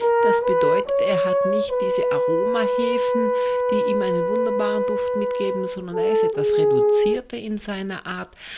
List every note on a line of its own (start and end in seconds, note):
0.00 0.42 A#4
0.42 0.84 B4
0.86 1.69 C#5
1.69 5.91 B4
5.92 6.33 A4
6.33 7.18 G#4